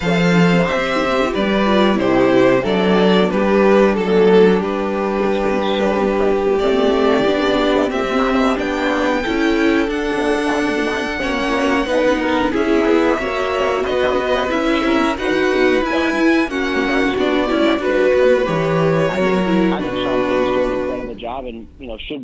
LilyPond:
<<
  \new Staff \with { instrumentName = "violin" } { \time 4/4 \tempo 4 = 91 f''4 e''4 d''4 c''4 | d''4 b'4 a'4 b'4~ | b'2 d''2 | e''4 g''2 fis''4~ |
fis''2. e''4~ | e''4 dis''4 e''4 fis''4 | gis''4 fis''4 d''4 b'4 | cis''2 b'2 | }
  \new Staff \with { instrumentName = "violin" } { \time 4/4 c''2 b'4 g'4 | a'4 g'4 a'4 g'4~ | g'1~ | g'2 a'2~ |
a'4 cis''4 b'8 ais'8 gis'4 | cis''4 b'4. ais'8 b'4~ | b'4 fis'2 b'4~ | b'4 ais'4 fis'2 | }
  \new Staff \with { instrumentName = "viola" } { \time 4/4 a'4 g'4. f'8 e'4 | d'1~ | d'2 c'4 d'4 | c'4 d'4 e'4 d'4~ |
d'4 cis'4 dis'4 e'4 | fis'2 e'4 fis'4 | e'4 cis'4 d'8 e'8 fis'4 | g'4 fis'8 e'8 d'2 | }
  \new Staff \with { instrumentName = "cello" } { \time 4/4 f4 c'4 g4 c4 | fis4 g4 fis4 g4~ | g2 a4 b4 | c'4 b4 cis'4 d'4~ |
d'4 ais4 b4 cis'8 b8 | ais4 b4 cis'4 dis'4 | e'4 ais4 b8 cis'8 d'8 b8 | e4 fis4 b,2 | }
>>